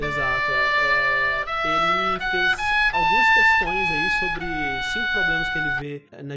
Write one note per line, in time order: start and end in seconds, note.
0.01 1.46 D5
1.46 2.19 E5
2.19 2.56 F#5
2.58 2.92 G#5
2.92 3.66 A5
3.66 4.39 G#5
4.40 5.82 F#5